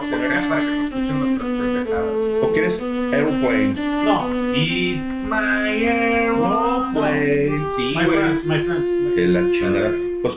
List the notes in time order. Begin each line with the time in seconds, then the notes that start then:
0.00 D4
0.91 C4
1.40 B3
1.85 A3
2.79 B3
3.27 C4
3.76 D4
4.19 B3
4.67 C4
7.47 G4
7.96 E4
8.42 F4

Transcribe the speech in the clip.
a poner para que no escuchen nuestras pendejadas, güey. ¿O quieres Aeroplane? No. It's my No, Aeroplane. Sí, my güey. friends, my friends. my Que la chingada. Pues